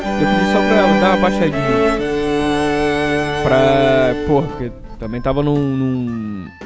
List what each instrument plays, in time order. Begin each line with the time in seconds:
0.00 cello G3, viola D4, violin B4 G5
1.50 cello A3, viola C#4, violin A4 E5
1.98 cello D3, viola D4, violin F#5